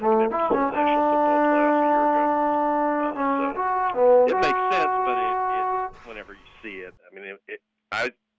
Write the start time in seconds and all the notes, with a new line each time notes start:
0.00 A3
0.30 E4
0.53 C#4
0.74 D4
3.14 C#4
3.55 F#4
3.94 B3
4.31 F#4